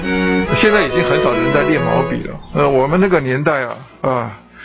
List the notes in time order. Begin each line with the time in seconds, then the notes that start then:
0.00 F#3 C#4 A#4 F#5
0.45 G#3 G#4 B4 E5
0.63 A#3 C#5
0.88 B3 F#4 B4 D#5
1.10 A3
1.31 G#3 E4 E5
1.56 F#4
1.74 E3 G#4 C#5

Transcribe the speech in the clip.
现在已经很少人在练毛笔了。呃，我们那个年代啊，啊，